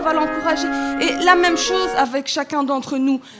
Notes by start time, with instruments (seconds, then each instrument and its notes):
0.00 bassoon C4, clarinet D#4, oboe G#4, flute D#5
0.41 clarinet C#4, bassoon C#4, flute F5
1.24 clarinet G#4, oboe C#5
1.45 bassoon C4
1.64 bassoon A#3, clarinet A#4, flute F#5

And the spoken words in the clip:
va l'encourager. Et la même chose avec chacun d'entre nous.